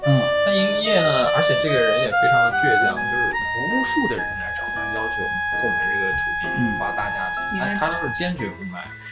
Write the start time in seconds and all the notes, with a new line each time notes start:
0.02 D5
0.83 D#5
1.25 D5
1.66 D#5
2.10 F5
2.51 F#5
2.95 G#5
3.32 A#5
4.16 G#5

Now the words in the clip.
嗯，她营业呢，而且这个人也非常的倔强，就是无数的人来找她要求购买这个土地，嗯花大价钱，她她都是坚决不买。